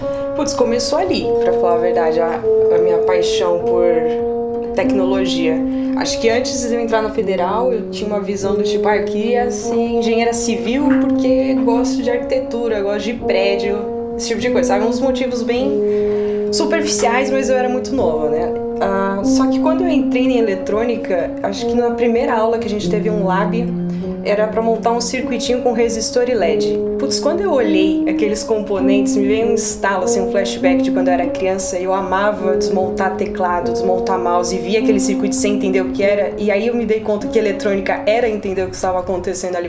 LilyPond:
\new Staff \with { instrumentName = "tuba" } { \time 4/4 \tempo 4 = 50 cis'4 ais4 a4 ais4 | c'4 cis'4 fis4 gis4 | ais4 c'4 cis'4 ais4 | b4 gis2 ais4 |
c'4 cis'4 ais4 f4 | fis4 cis'4 gis4 dis'8 cis'8 | c'8 gis8 ais8 c'8 cis'4 gis4 | ais4 c'4 gis4 cis'4 | }